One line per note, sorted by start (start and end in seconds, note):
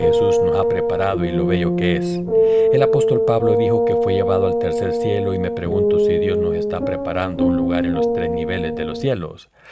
0.00 1.13 A#3
1.13 2.26 F3
2.27 3.39 A3
3.39 5.65 A#3
5.65 6.78 G#3
6.79 7.36 C#4
7.38 7.93 C4
7.93 9.06 A#3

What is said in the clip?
Jesús nos ha preparado y lo bello que es. El apóstol Pablo dijo que fue llevado al tercer cielo y me pregunto si Dios nos está preparando un lugar en los tres niveles de los cielos.